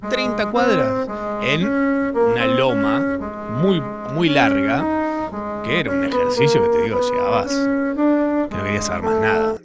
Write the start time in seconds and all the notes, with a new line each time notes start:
0.02 G#3
0.53 C4
1.07 G#3
1.60 C#4
2.14 A#3
2.38 C4
2.66 C#4
3.20 G#3
4.25 C#4
4.78 D#4
5.31 G#3
5.84 C#4
6.10 B3
6.35 A#3
6.91 B3
7.44 C#4
7.95 D4
8.50 G#3
9.00 A3